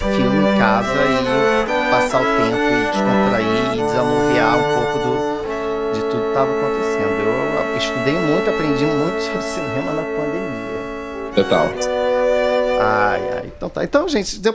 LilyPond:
<<
  \new Staff \with { instrumentName = "violin" } { \time 4/4 \tempo 4 = 143 d''2 e''4 fis''4 | g''4 e''4 fis''4 e''4~ | e''4 fis''2.~ | fis''4 e''2.~ |
e''1~ | e''1~ | e''2. fis''4 | d''1 | }
  \new Staff \with { instrumentName = "horn" } { \time 4/4 b'2 c''2 | b'4 a'2 b'4 | a'1~ | a'1~ |
a'1~ | a'1~ | a'2~ a'8 g'8 fis'4~ | fis'1 | }
  \new Staff \with { instrumentName = "trombone" } { \time 4/4 g'2. a'4 | d'4 e'4 d'2 | cis'4 d'2.~ | d'4 cis'2.~ |
cis'1~ | cis'1~ | cis'1 | b1 | }
  \new Staff \with { instrumentName = "cello" } { \time 4/4 g2 c'4 a4 | b4 cis'4 d'4 g4 | a4 d2.~ | d4 a2.~ |
a1~ | a1~ | a2. ais4 | b1 | }
>>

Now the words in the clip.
filme em casa e passar o tempo e descontrair e desanuviar um pouco do, de tudo que estava acontecendo. Eu estudei muito, aprendi muito sobre cinema na pandemia. Total. Ai, ai. Então tá. Então, gente, deu